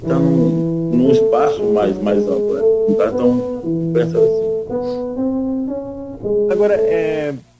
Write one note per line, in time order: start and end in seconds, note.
0.03 1.03 E3
1.03 1.55 A3
1.57 1.80 G#3
1.80 2.05 F#3
2.05 2.57 G#3
2.58 3.10 A3
3.11 3.63 B3
3.63 4.14 E3
4.14 4.66 A3
4.69 5.16 B3
5.16 5.67 C4
5.67 6.19 C#4
6.23 6.74 G#3
6.74 7.24 A3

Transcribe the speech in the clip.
estar tá num, num espaço mais, mais amplo, né? Não está tão pensado assim. Agora, é,